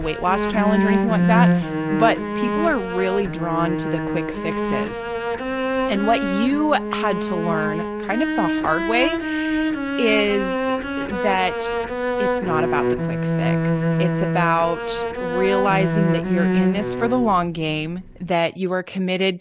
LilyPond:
\new Staff \with { instrumentName = "cello" } { \time 4/4 \tempo 4 = 111 ais8 gis8 g4 f4 dis4 | gis4 ais4 dis2 | gis4 ais4 c'4 cis'4 | gis2. dis'4 |
e'4 dis'4 cis'4 c'4 | cis'8 b8 ais4 b4 b,4 | e2. ais4 | b4 e4 fis4 b,4 | }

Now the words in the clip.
weight loss challenge or anything like that. But people are really drawn to the quick fixes. And what you had to learn kind of the hard way is that it's not about the quick fix. It's about realizing that you're in this for the long game, that you are committed